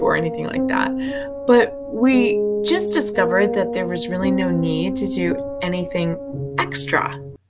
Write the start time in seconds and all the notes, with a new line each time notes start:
0.00 A#3
0.54 C4
1.06 C#4
2.11 G#3
3.14 A#3
4.21 C4
5.27 C#4
6.33 C#3